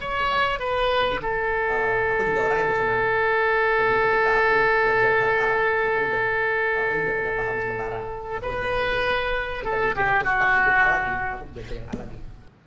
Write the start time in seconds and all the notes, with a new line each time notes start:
0.00 C#5
0.59 B4
1.22 A4
8.42 B4
9.64 A4
9.95 G4
10.24 F#4